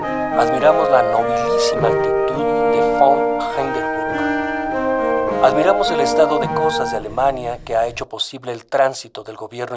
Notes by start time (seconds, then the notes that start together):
0.00 C4 D#5 G#5
0.06 D#4
0.31 A#3 G5
0.59 G#3 C5 F5
1.18 A#3 A#4 D5
1.49 D#5
1.77 D#3 G4 A#4
2.33 A#3 D4 F5
3.50 D#4 G5
4.12 D4
4.71 C4 C5
4.98 A#3
5.29 G#3 F5
5.84 A#3 D4 A#4
6.43 D#3 A#3 G5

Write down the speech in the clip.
admiramos la nobilísima actitud de von Hindenburg, Admiramos el estado de cosas de Alemania que ha hecho posible el tránsito del gobierno